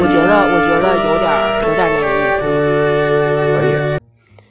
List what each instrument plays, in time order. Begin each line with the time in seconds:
0.00 tuba D4, cello A4, viola D5, clarinet F5
0.81 tuba G3, cello A#4, clarinet E5
1.60 tuba A3, cello A4, viola C#5
1.99 cello G4, clarinet D5
2.40 tuba D3, cello F#4, viola A4